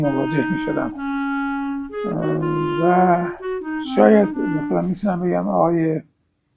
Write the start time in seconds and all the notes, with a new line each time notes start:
0.00 D#4
0.93 C#4
1.89 G#4
2.19 F#4
2.38 F4
3.39 F#4
3.61 D#4
3.84 C4
4.08 C#4
4.20 D#4
4.32 D4